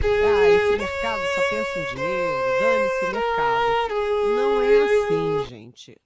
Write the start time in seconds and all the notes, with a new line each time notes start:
0.02 G#4
0.78 C#5
1.97 C5
3.13 A#4
3.89 G#4